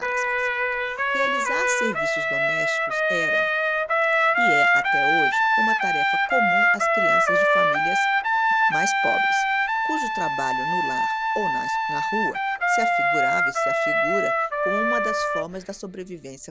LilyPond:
\new Staff \with { instrumentName = "trumpet" } { \time 4/4 \tempo 4 = 124 b'2 cis''4 b'4 | e''2 dis''2 | e''4 f''4 g''4 a''4 | g''4 f''4 e''4 d''4 |
g''4 a''4 g''2 | a''1~ | a''4. g''8 f''2 | e''2 d''2 | }